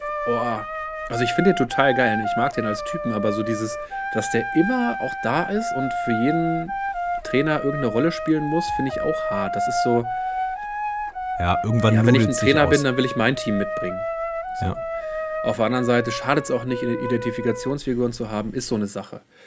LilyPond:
\new Staff \with { instrumentName = "flute" } { \time 4/4 \tempo 4 = 108 d''4 dis''4 f''4 g''4 | f''8 dis''8 d''2 g''4~ | g''2 f''2 | g''8 f''8 dis''2 gis''4 |
dis''4 f''4 fis''4 gis''4 | fis''8 f''8 dis''8 cis''8 dis''4 cis''4 | dis''4 e''4 fis''8 e''8 dis''4 | cis''2 b'2 | }